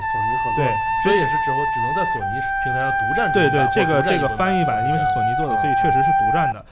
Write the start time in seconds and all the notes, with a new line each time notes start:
0.00 A5
2.19 G5
4.35 F#5
5.45 G5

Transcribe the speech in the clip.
索尼合作对，，所以也是只会只能在索尼平台上独占对对，这个这个翻译版因为是索尼做的，嗯所以确实是独占的。